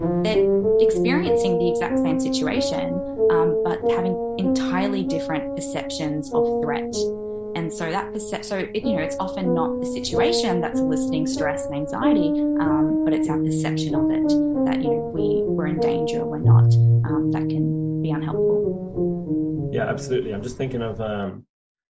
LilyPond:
\new Staff \with { instrumentName = "tuba" } { \time 4/4 \tempo 4 = 95 f8 g8 a8 f8 ais4 c'4 | cis'4 a4 ais4 c'4 | cis'2 ais4 gis4~ | gis2 cis'4 b4 |
ais4 c'4 cis'4 d'4 | dis'4 dis4 dis'8 d'8 c'8 ais8 | gis8 f8 ais4 ais,4 dis4~ | dis4 gis8 fis8 f8 dis8 cis4 | }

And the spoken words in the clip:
they're experiencing the exact same situation, um, but having entirely different perceptions of threat. And so that percep- so it, you know, it's often not the situation that's eliciting stress and anxiety, um, but it's our perception of it that, you know, we, we're in danger we're not, um, that can be unhelpful. Yeah, absolutely. I'm just thinking of, um,